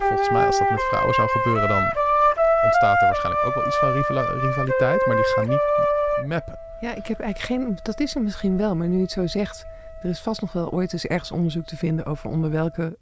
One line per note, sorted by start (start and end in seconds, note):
0.00 0.77 G4
0.77 1.54 C5
1.54 1.93 E5
1.95 2.34 D5
2.36 2.74 E5
2.74 3.11 F5
3.11 4.67 D5
4.68 5.46 C5
5.47 6.23 D5
6.23 12.84 E5